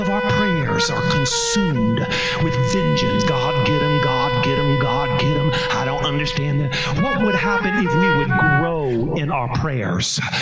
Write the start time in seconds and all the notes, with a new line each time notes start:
0.00 B4
0.66 A#4
0.87 B4
1.30 A#4
1.74 B4
6.96 C#5
7.19 B4
7.41 A#4
7.61 G#4
7.84 A#4
8.28 F#4